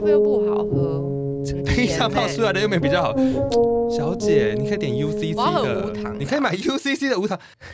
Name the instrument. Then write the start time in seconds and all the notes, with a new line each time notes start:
tuba
0.00 G#3
0.71 C#3
2.81 C#4
3.15 C4
3.34 C#4
3.50 A#3
4.20 G#3